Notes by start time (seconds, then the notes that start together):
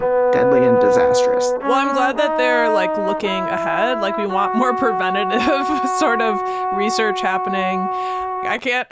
0.00 B3
1.60 C#4
2.15 D#4
3.24 E4
4.29 F#4